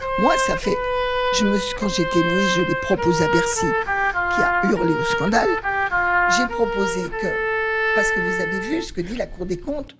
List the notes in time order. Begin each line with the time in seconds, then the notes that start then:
0.00 C5
0.63 B4
1.80 C5
2.97 A#4
3.55 A4
3.86 G4
4.13 F4
4.75 A#4
5.31 A4
5.63 G4
5.90 F4
6.48 A#4
7.11 A4